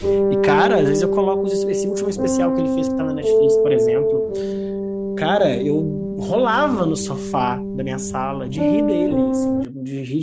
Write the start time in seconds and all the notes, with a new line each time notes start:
0.01 G3
2.18 C4
3.21 A3
4.29 G3
8.57 D4
9.11 C4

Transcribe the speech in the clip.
E, cara, às vezes eu coloco esse último especial que ele fez, que tá na Netflix, por exemplo. Cara, eu rolava no sofá da minha sala de rir dele, assim, de, de rir